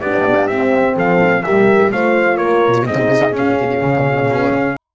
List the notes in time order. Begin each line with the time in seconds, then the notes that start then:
0.00 B3 D4 G4 D5
0.47 C4 E5
0.95 F3 A4 F5
1.42 G3 G4 A#4 E5
1.91 A3 F4 C5 F5
2.37 A#3 A#4 C#5
2.85 C4 D#4 G#4 D#5
3.32 C#4 F5
3.81 C#3
4.30 C#4